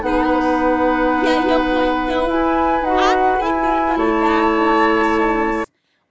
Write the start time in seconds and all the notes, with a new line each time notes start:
0.00 B3 D#4 B4 F#5
2.25 E4 G#5
2.81 D#4 F#4 F#5
3.41 E4 G#5
3.96 A3 C#5 A5